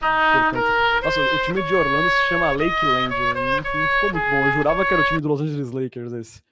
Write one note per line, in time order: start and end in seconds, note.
0.01 0.53 D#4
0.54 1.01 A#4
1.01 1.53 C5
1.55 2.58 C#5
2.58 3.09 D#5
3.09 3.35 C#5
3.35 3.60 C5
3.64 4.13 C#5
4.13 4.65 G#4
4.68 5.19 C#5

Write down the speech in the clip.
Portanto, nossa, o time de Orlando se chama Lakeland. Não, não ficou muito bom. Eu jurava que era o time do Los Angeles Lakers esse.